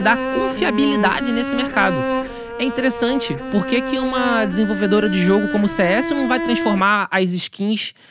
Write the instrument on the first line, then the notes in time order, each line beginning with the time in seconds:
cello
0.00 C4
0.55 G#3
1.13 C#4
1.71 C4
2.25 A#3
3.38 C4
4.50 D4
5.64 E4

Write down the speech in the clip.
dar confiabilidade nesse mercado é interessante. Por que, que uma desenvolvedora de jogo como o CS não vai transformar as skins